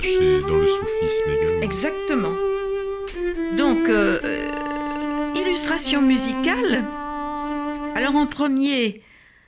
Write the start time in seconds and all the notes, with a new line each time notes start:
0.03 F#4
0.41 G4
0.82 A4
1.64 G4
3.14 F4
3.35 E4
4.21 D4
5.83 C4
6.67 D4